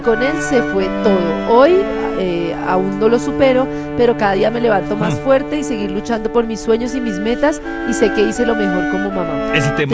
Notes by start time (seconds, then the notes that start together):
0.00 D3 D4 F#4 F#5
0.77 G3 B4 E5
1.49 A3 C#4 A4
2.23 D3 D4 F#5
6.89 D4
7.61 C#4 E4 G5
8.34 D4 F#5
9.08 A3 C#4 E5
9.46 G4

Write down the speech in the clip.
con él se fue todo. Hoy eh, aún no lo supero, pero cada día me levanto más Hmm. fuerte y seguir luchando por mis sueños y mis metas, y sé que hice lo mejor como mamá. Ese tema